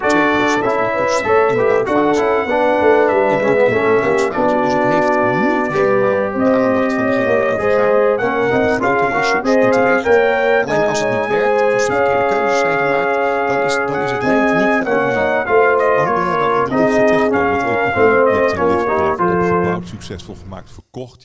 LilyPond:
<<
  \new Staff \with { instrumentName = "trumpet" } { \time 4/4 \tempo 4 = 97 d''4 e''2 fis''4~ | fis''4 e''2 d''4~ | d''2~ d''16 dis''4.~ dis''16~ | dis''4~ dis''16 fis''4 f''4 dis''8 f''16~ |
f''16 g''4 gis''2 f''8.~ | f''2~ f''8 fis''8 gis''4 | fis''4 f''8 dis''8 cis''4 dis''4 | f''4. dis''8 cis''4 c''4 | }
  \new Staff \with { instrumentName = "horn" } { \time 4/4 a'4. b'8 cis''8 b'8 a'4 | b'2 a'8 g'8 fis'4~ | fis'4~ fis'16 b'4 c''4 cis''8.~ | cis''16 c''4 ais'4 gis'8 ais'8 c''8.~ |
c''16 cis''4 dis''8 cis''8 c''4 cis''8.~ | cis''2. dis''4 | cis''4 c''4 ais'4 gis'4~ | gis'8 ais'8 c''4 f'8 g'8 a'4 | }
  \new Staff \with { instrumentName = "trombone" } { \time 4/4 fis'4 e'4 a'8 g'8 fis'8 e'8 | d'4. cis'16 b16 cis'4 d'4~ | d'4~ d'16 g'2~ g'8.~ | g'16 gis'4 cis'8 dis'8 f'8 fis'8 gis'8.~ |
gis'16 ais'4 dis'4 gis'4.~ gis'16~ | gis'1 | cis'8 dis'8 f'2 dis'4 | cis'4 c'4 cis'8 dis'8 f'4 | }
  \new Staff \with { instrumentName = "tuba" } { \time 4/4 d'4 cis'4 a4 d'8 cis'8 | b8 a8 g8 gis8 a8 ais8 b4~ | b4~ b16 g4 c'4. ais16~ | ais16 gis4 ais8 c'8 cis'4 c'8.~ |
c'16 ais4 gis2 cis'8.~ | cis'2. c'4 | ais4 a4 ais4 c'4 | cis'4 a4 ais4 f4 | }
>>